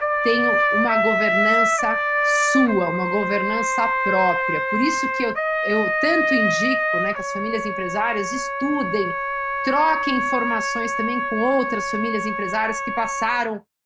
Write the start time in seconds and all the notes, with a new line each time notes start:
0.00 D5
0.88 E5
1.78 D5
2.68 C5
5.35 D#5
7.14 C#5